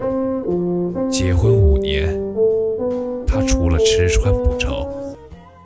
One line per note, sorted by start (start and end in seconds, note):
0.00 0.46 C4
0.46 0.93 F3
0.94 1.41 C4
1.42 2.34 G3
2.34 2.78 A3
2.78 3.25 B3
3.31 3.75 C4
3.75 4.22 A3
4.23 4.67 B3
4.67 5.14 C#4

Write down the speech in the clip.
结婚五年，她除了吃穿不愁，